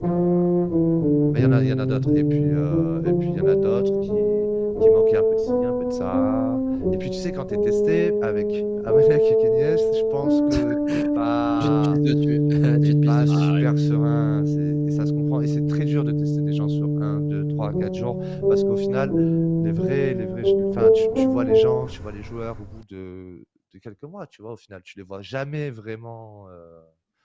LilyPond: \new Staff \with { instrumentName = "tuba" } { \time 4/4 \tempo 4 = 88 f4 e8 d8 c4 d4 | e8 f8 g4 gis4 a4 | b4 c'4 fis4 gis4~ | gis4 a2 d'4~ |
d'4 d2.~ | d1~ | d2 fis4 g4 | e4 fis4 g8 a8 c'8 a8 | }